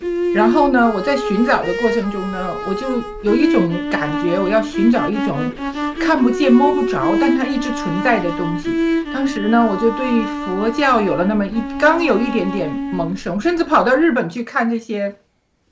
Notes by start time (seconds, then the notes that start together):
0.02 F4
0.81 G#4
1.62 A#4
2.02 G#4
3.28 E4
3.69 D4
4.73 E4
4.95 D4
5.12 C#4
5.33 B3
5.57 C#4
5.74 D4
5.96 E4
6.18 F#4
7.00 E4
7.39 D4
8.64 E4
9.04 D4
11.53 C#4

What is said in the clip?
然后呢，我在寻找的过程中呢，我就有一种感觉，我要寻找一种看不见摸不着，但它一直存在的东西。当时呢，我就对佛教有了那么一刚有一点点萌生，甚至跑到日本去看这些。